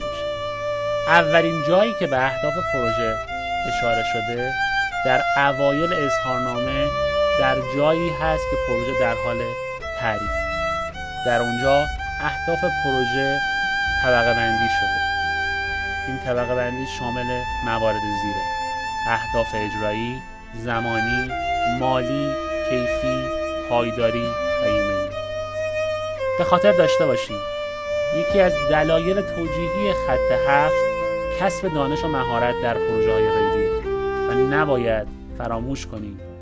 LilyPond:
\new Staff \with { instrumentName = "violin" } { \time 4/4 \tempo 4 = 55 d''2 e''4 f''4 | g''8 f''8 e''4 d''4 c''4~ | c''4 e''4 fis''4 g''4~ | g''2. a''4~ |
a''2. g''8 f''8 | dis''2 d''4 dis''4 | c''4 d''2 c''4~ | c''4 ais'4 a'4 g'4 | }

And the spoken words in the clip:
میشه. اولین جایی که به اهداف پروژه اشاره شده در اوایل اظهارنامه در جایی هست که پروژه در حال تعریفه در اونجا اهداف پروژه طبقه بندی شده. این طبقه بندی شامل موارد زیره اهداف اجرایی زمانی مالی کیفی پایداری و ایمنی. به خاطر داشته باشیم یکی از دلایل توجیهی خط هفت کسب دانش و مهارت در پروژه های ریدیه و نباید فراموش کنیم